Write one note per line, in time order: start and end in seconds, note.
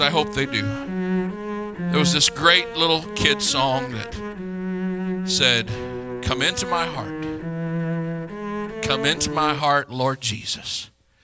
0.00 0.42 G#3
0.45 0.87 C#4
0.87 1.29 F#3
1.29 1.73 G#3
1.77 2.17 F3
2.17 3.03 A#3
3.03 3.46 G#3
3.48 3.69 C#4
3.69 3.90 B3
3.92 4.13 A#3
4.14 4.36 G#3
4.36 5.66 F#3
5.66 6.48 B2
6.48 6.91 B3
6.95 7.39 D#3
7.41 8.28 E3
8.28 8.69 G#3
8.69 9.13 A3
9.15 9.58 D3